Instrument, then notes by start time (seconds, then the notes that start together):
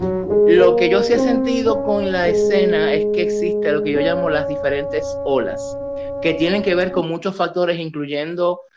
tuba
0.00 F#3
0.29 G#3
0.56 A#3
1.15 C4
1.65 C#4
2.25 G#3
3.94 C#4